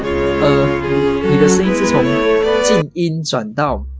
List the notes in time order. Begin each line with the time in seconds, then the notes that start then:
0.00 C#3 G#3 F4 C#5
0.81 C#4 G#4
1.21 F#3 F#4 A4
1.63 G#3 B3 E4 B4
2.02 A3 C#5
2.22 A3
2.43 B3 B4 D5
2.64 G#3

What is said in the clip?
呃，你你的声音是从静音转到